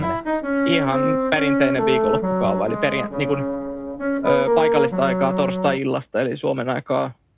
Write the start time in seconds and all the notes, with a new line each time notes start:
0.00 E4
0.25 D#4
0.42 C#4
0.90 C4
1.33 C#4
1.77 A3
2.21 F#3
2.65 G#3
3.09 C#3
3.98 C#4
4.23 B3
4.45 A#3
4.90 F#3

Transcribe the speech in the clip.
menee? Ihan perinteinen viikonloppukaava, eli perin, niin kuin ö, paikallista aikaa torstai-illasta, eli Suomen aikaa